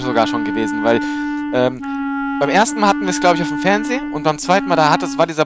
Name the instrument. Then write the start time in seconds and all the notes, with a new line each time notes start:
clarinet
0.00 D4
1.78 C#4
2.63 D4
4.41 C#4